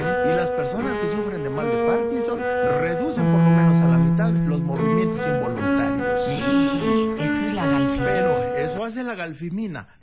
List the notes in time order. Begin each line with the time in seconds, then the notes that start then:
0.00 B3
0.80 G#3
1.59 A#3
2.38 B3
3.17 E3
4.79 A3
5.16 B3
5.59 C#4
5.98 B3
6.39 C#4
6.80 A3
7.17 D4
7.58 C#4
7.97 B3